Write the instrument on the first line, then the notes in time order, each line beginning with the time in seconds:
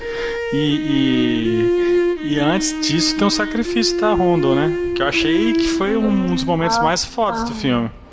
viola
0.00 A#4
0.70 D#4
1.43 F4
2.16 D#4
3.64 F4
5.13 E4
5.84 C4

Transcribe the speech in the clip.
E, e, e antes disso tem o sacrifício da Rondo, né? Que eu achei que foi um dos momentos Ah, mais fortes do filme.